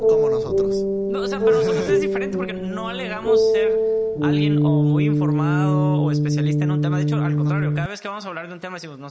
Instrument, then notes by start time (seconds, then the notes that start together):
tuba
0.00 A3
0.49 G3
1.39 A3
1.86 G3
2.30 F#3
3.24 A3
4.16 D3